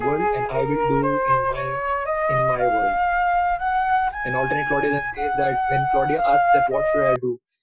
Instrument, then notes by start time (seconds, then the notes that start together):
flute
0.00 G#4
0.52 A#4
1.03 C5
1.54 C#5
2.05 D#5
2.58 F5
3.59 F#5
4.12 G#5
5.15 F#5
6.17 F5
6.70 D#5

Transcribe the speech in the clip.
world, and I will do in my in my world. And alternate Claudia then says that when Claudia asks that what should I do,